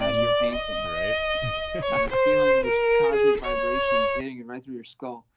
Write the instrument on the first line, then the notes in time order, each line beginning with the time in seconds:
violin
0.00 D5
0.51 D#5
1.81 C#5
2.10 C5
2.63 A#4
3.12 G#4
3.43 C#5